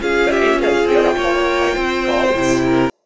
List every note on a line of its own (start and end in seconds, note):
0.00 0.84 C#4
0.00 2.33 F4
0.00 0.30 G#4
0.00 0.31 F5
0.30 0.59 G4
0.30 0.60 E5
0.61 1.16 G#4
0.61 0.87 F5
0.84 1.14 C4
0.84 2.90 G5
1.16 1.75 A#3
1.16 1.74 C#5
1.74 2.34 C4
1.74 2.61 C5
2.35 2.90 C3
2.35 2.90 E4
2.65 2.90 A#4